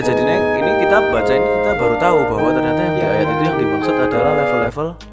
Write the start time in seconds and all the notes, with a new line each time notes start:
0.00 B3 D#4 G#4 G#5
0.58 A#3 G4 G5
1.15 G#3 C5 F5
1.75 A#3 D4 A#4
2.35 D#3 D#4 G5
3.23 F4
3.51 D#4 G4
3.81 G#4 C5
4.11 B3 D5 F5